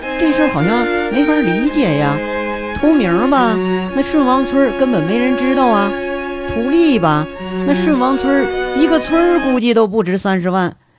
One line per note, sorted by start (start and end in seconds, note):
0.00 0.58 C4
0.00 0.56 D#4
0.00 0.58 C5
0.00 0.56 G#5
0.56 1.13 D4
0.56 1.12 F4
0.56 1.64 A#4
0.56 1.11 F5
1.11 1.69 D#4
1.11 2.81 D#4
1.11 1.66 G5
1.64 2.75 C5
1.64 3.33 G#5
1.71 2.79 G#3
2.78 3.34 C#4
2.78 3.36 F4
2.78 8.48 C#5
3.33 3.89 F#3
3.33 3.89 F#4
3.33 3.88 A#5
3.89 7.36 C#4
3.89 7.37 F4
3.89 7.35 G#5
7.35 7.94 F#3
7.35 7.65 F#4
7.35 7.62 A#5
7.67 7.92 F4
7.67 7.95 G#5
7.92 8.51 A#3
7.92 9.03 F#4
7.92 9.02 F#5
8.49 9.04 B3
8.49 9.58 D#5
9.02 9.58 C4
9.02 9.58 D#4
9.02 9.58 G#5